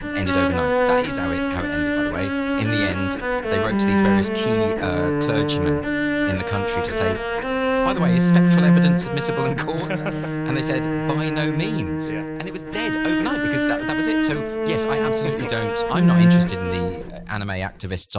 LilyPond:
\new Staff \with { instrumentName = "cello" } { \time 4/4 \tempo 4 = 113 d'8 cis'8 b4 cis'4 d'4 | cis'4 d'8 cis'8 b8 a8 g4 | a4 d2 d'4 | ais4 a8 ais8 c'4 f4~ |
f4 ais4 dis2~ | dis1 | dis'4 d'4 dis'4 a4~ | a4 ais4 f4 ais4 | }